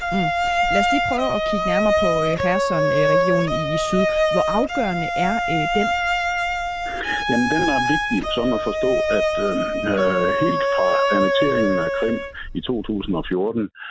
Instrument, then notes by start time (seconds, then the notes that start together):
violin
0.00 F5
1.18 D#5
2.37 C#5
3.47 D#5
4.68 F5
7.03 G#5
8.22 D#5
9.97 C#5